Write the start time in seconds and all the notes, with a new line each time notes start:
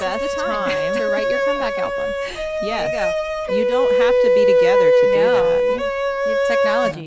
0.00 C#5
2.34 D#5
3.48 B4
5.78 C#5